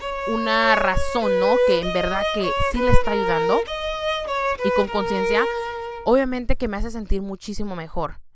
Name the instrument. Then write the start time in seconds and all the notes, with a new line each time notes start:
violin
0.00 C#5
1.21 B4
1.82 D#5
2.43 C#5
2.75 B4
3.04 A#4
3.67 D#5
4.27 C#5
4.58 B4
4.87 A#4